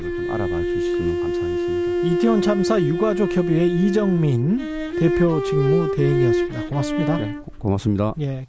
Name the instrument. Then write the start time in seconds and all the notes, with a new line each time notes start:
viola
0.00 F4
4.57 D#4
4.92 F4
5.29 G4
5.97 F4
6.51 D#4
6.73 D4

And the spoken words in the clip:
걸좀 알아봐 주셨으면 감사하겠습니다. 이태원 참사 유가족 협의회 이정민 대표 직무 대행이었습니다. 고맙습니다. 네, 고, 맙습니다 예,